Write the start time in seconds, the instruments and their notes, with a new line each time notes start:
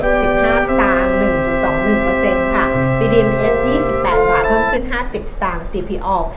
0.00 tuba B3, trombone G4, horn D5, trumpet G5
0.67 tuba C4, horn C5, trumpet E5
2.74 tuba C3
3.42 tuba A#3
4.10 tuba A3, trombone F4, trumpet F5
4.41 trombone E4, trumpet A5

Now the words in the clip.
75 สตางค์ 1.21%ค่ะ BDMs 28 บาท เพิ่มขึ้น 50 สตางค์ CPO